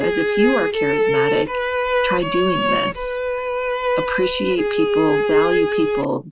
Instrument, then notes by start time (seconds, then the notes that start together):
violin
0.00 G#4
0.73 A4
1.46 B4
2.20 C#5
2.94 B4
4.57 G#4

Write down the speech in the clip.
as if you are charismatic, try doing this. Appreciate people, value people,